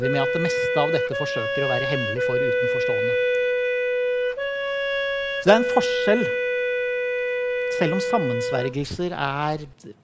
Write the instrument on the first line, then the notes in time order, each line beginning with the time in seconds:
clarinet
0.00 B4
1.11 C#5
2.16 B4
4.36 C#5
5.46 B4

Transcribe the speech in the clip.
vi med at det meste av dette forsøker å være hemmelig for utenforstående. Så det er en forskjell, selv om sammensvergelser er